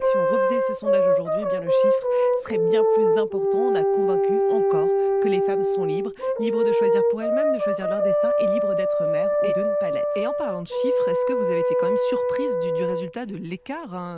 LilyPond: \new Staff \with { instrumentName = "horn" } { \time 4/4 \tempo 4 = 146 c''2 cis''4 dis''8 cis''8 | c''4 b'4 a'2 | g'1~ | g'2. c''8 ais'8~ |
ais'4. dis''4 d''8 dis''8 d''8~ | d''1~ | d''2 b'2~ | b'1 | }